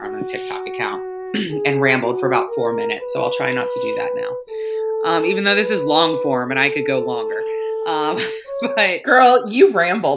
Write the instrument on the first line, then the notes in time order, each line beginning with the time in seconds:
horn
0.00 F#4
1.49 G#4
1.99 F#4
2.47 A#4
2.98 B4
4.47 A4
5.46 B4
6.47 A4
8.45 C#5